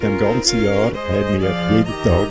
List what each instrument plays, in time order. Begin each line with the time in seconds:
0.00 cello A#3, viola C#4, violin F4 A#4
0.24 cello C4, viola D#4
0.43 cello C#4, viola F4, violin A#4 F5
0.73 viola F#4
0.92 cello G#3, viola G#4, violin C5 D#5
1.39 cello F3, violin D5 F5
1.84 cello D#3, viola G4, violin D#5 A#5